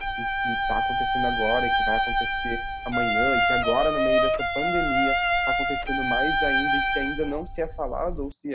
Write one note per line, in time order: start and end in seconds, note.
0.00 2.92 G5
2.92 3.63 F5
3.63 4.36 D#5
4.39 5.85 F5
5.85 7.32 G5